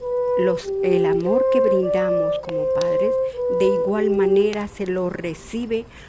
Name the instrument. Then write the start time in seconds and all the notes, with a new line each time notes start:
horn
0.00 B4
0.63 G4
1.22 C5
1.82 D5
2.44 C5
3.33 B4
3.92 G4